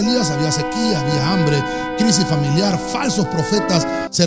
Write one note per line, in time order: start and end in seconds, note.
0.00 3.51 B3
0.00 3.50 D#4
0.00 3.21 B4
0.00 3.50 F#5
3.23 3.79 A4
3.51 4.07 C#4
3.51 4.07 E4
3.51 4.07 E5
3.79 4.07 G#4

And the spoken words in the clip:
Elías, había sequía, había hambre, crisis familiar, falsos profetas, se